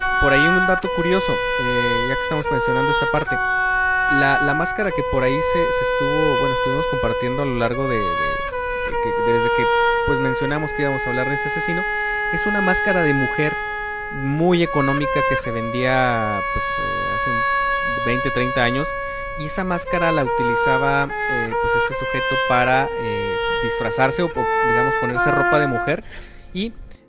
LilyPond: \new Staff \with { instrumentName = "oboe" } { \time 4/4 \tempo 4 = 74 fis'4 b'2 ais'4 | fis'2 b'2~ | b'4. cis''4 b'8 ais'4~ | ais'4 gis'2.~ |
gis'2 cis''8 c''8 cis''4~ | cis''1~ | cis''8 c''8 ais'4 gis'8 ais'8 c''4 | ais'2 a'4 f'4 | }